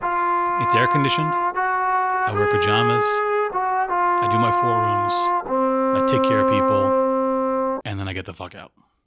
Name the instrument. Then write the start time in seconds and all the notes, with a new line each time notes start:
trombone
0.02 F4
1.54 F#4
2.33 G#4
3.53 F#4
3.89 F4
5.47 C4